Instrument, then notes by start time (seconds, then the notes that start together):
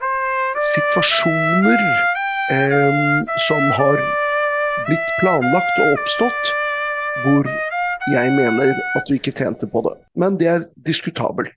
trumpet
0.00 C5
0.54 D5
1.10 E5
1.62 F5
2.15 G5
2.70 F5
3.27 E5
3.78 D5
4.85 E5
5.41 F5
5.95 D5
7.44 D#5
7.70 F5
8.00 F#5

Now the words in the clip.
situasjoner eh, som har blitt planlagt og oppstått, hvor jeg mener at vi ikke tjente på det. Men det er diskutabelt.